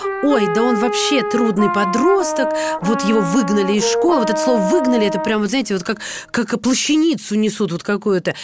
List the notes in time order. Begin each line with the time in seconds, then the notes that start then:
0.00 G4
0.29 G#4
1.58 F4
2.18 D#4
2.82 C#4
3.76 A#3
4.10 D#4